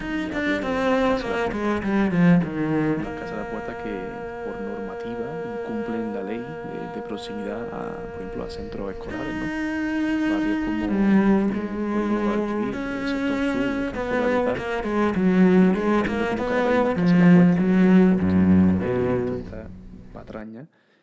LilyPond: \new Staff \with { instrumentName = "cello" } { \time 4/4 \tempo 4 = 99 dis'8 d'8 c'4 ais8 gis8 g8 f8 | dis4 ais2.~ | ais1~ | ais2. dis'4~ |
dis'2 g4 gis4~ | gis4 cis'2 b4 | ais8 gis8 fis4 gis8 ais8 b4 | f4 fis4 fis,4 b,4 | }